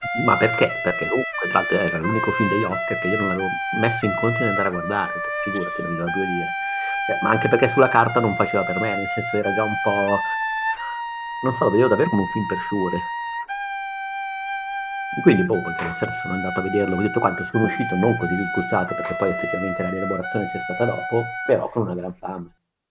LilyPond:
\new Staff \with { instrumentName = "trumpet" } { \time 4/4 \tempo 4 = 89 f''4 e''4 d''4 c''4 | e''4 g''4 e''4 d''4~ | d''4 g''2. | f''2 g''4 a''4 |
ais''1 | g''2. fis''4~ | fis''2 g''4 fis''4 | e''2 fis''2 | }